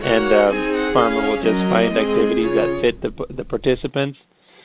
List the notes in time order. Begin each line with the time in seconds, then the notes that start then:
0.00 A#3 F#4 C#5 F#5
0.47 C4 D#4 G#4 G#5
0.73 F#5
0.95 C#4 F5
1.41 F#3 A#4 D#5
1.68 C4
1.81 A#3
1.91 G#3 C4 G#4
2.37 C#3 F4 C#5